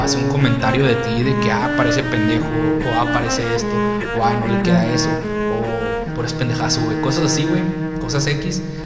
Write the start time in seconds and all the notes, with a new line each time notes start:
0.00 C#3
0.41 C#4
0.60 C4
0.81 A#3
1.22 G#3
1.61 D4
2.02 D#4
2.40 D#3
2.83 D#4
3.03 D4
3.23 C4
3.41 A#3
3.60 G#3
4.04 A#3
4.20 G#3
4.45 G3
4.64 F3
4.81 D#3
5.22 G#3
5.67 A#3
6.06 D#3